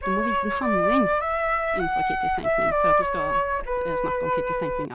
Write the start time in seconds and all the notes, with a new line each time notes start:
0.01 C#5
0.61 D5
1.20 E5
1.79 F#5
2.43 E5
2.71 D5
3.01 C#5
3.65 B4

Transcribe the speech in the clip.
Du må vise en handling innenfor kritisk tenkning for at du skal eh, snakke om kritisk tenkning.